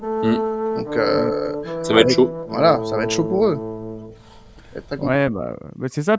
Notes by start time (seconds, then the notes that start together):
0.00 A3
0.84 D3
1.63 E3
2.45 A2